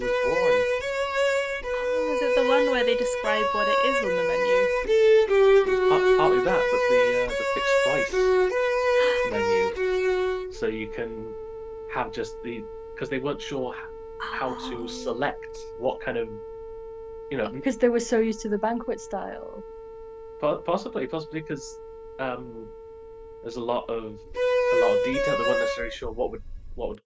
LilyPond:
\new Staff \with { instrumentName = "violin" } { \time 4/4 \tempo 4 = 74 b'4 cis''4 b'2 | cis''4 b'4 a'8 g'8 fis'4 | b'4 cis''4 fis'8 b'4 ais'8 | fis'4 a'2.~ |
a'1~ | a'1~ | a'1~ | a'2 b'4 cis''4 | }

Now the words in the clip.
was born? Oh, is it the one where they describe what it is on the menu? It's part partly that, but the, uh, the fixed price menu. So you can have just the because they weren't sure how to Oh. select what kind of, you know, because they were so used to the banquet style. Possibly, possibly because um, there's a lot of a lot of detail. They weren't necessarily sure what would what would